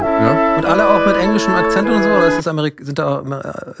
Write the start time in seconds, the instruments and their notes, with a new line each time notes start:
0.00 bassoon C#4, clarinet E4, oboe A4, flute E5
0.63 bassoon G#3, oboe B4, flute D5
1.22 bassoon A3, oboe A4, flute C#5
1.82 bassoon E3, oboe G#4, flute B4
2.12 clarinet D4